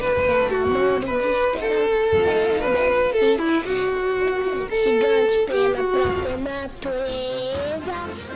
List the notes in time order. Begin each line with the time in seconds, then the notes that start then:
0.00 B4
0.50 F#4
1.06 B4
1.60 A4
2.60 B4
3.12 A4
3.38 E4
3.64 F#4
4.70 A4
5.51 G4
5.77 F#4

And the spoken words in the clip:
De amor e de esperança. Desce Gigante pela própria natureza.